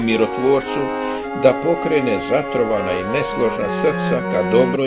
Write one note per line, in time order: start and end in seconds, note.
0.00 0.61 A#3
0.00 0.63 C#4
0.00 0.62 F#4
0.00 1.19 F#5
0.62 1.21 C4
0.62 1.22 D#4
0.62 2.39 G#4
1.21 2.69 C#4
1.21 2.42 C#4
1.21 3.00 F5
2.39 3.01 G#4
2.39 4.76 C#5
2.73 2.99 C4
2.99 3.29 A#3
2.99 3.59 A#4
2.99 3.59 F#5
3.30 3.60 G#3
3.59 3.88 F#3
3.59 4.18 G#4
3.59 4.18 G#5
3.88 4.18 F3
4.18 4.76 F#3
4.18 4.76 A#4
4.18 4.76 F#5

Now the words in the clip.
mirotvorcu, da pokrene zatrovana i nesložna srca ka dobru